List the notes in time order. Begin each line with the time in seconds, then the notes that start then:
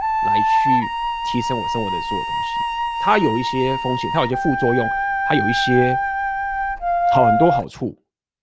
0.00 A5
0.81 A#5
4.31 G5
6.79 F5